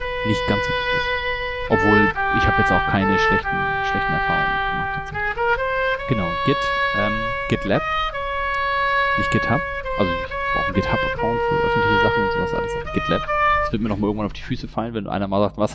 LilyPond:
\new Staff \with { instrumentName = "oboe" } { \time 4/4 \tempo 4 = 140 b'1 | a'4 g'2 a'4 | g'1 | gis'8 ais'8 c''4 cis''2~ |
cis''2 dis''4 cis''4~ | cis''2. c''4 | cis''4 c''4 ais'2~ | ais'2 dis''4 d''4 | }